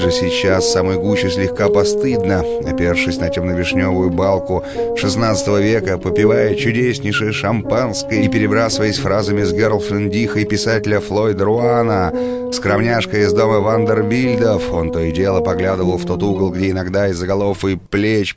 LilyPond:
\new Staff \with { instrumentName = "tuba" } { \time 4/4 \tempo 4 = 114 b4 ais4 b4 gis4 | ais4 c'4 cis'4 c'4 | cis'4 ais8 c'8 cis'4 fis8 gis8~ | gis8 cis2 cis'4 c'8~ |
c'8 cis'8 cis8 gis2~ gis8~ | gis2 ais4 b4 | fis4 gis4 ais4 b4~ | b4 ais4 f4 fis4 | }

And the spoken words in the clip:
же сейчас самой гуще слегка постыдно. Опершись на темно-вишневую балку XVI века, попивая чудеснейшее шампанское и перебрасываясь фразами с герлфрендихой писателя Флойда Руана— Скромняшка из дома Вандербильдов, он то и дело поглядывал в тот угол, где иногда из-за голов и плеч